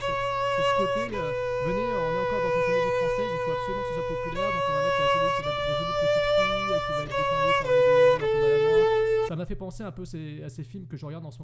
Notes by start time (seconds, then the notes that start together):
0.00 C#5
1.12 B4
4.35 C#5
5.42 D5
7.10 C#5
7.64 B4
8.20 A4